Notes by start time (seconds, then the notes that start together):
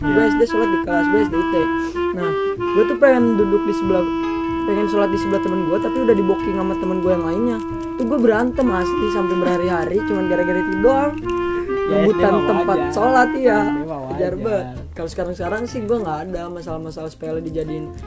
0.01 D4
0.46 E4
0.86 D4
1.29 E4
1.92 F4
2.19 G4
2.56 F4
3.00 E4
8.63 F4
9.94 D#4
11.22 F4
11.64 G4
12.09 F4
12.95 D#4
13.41 D4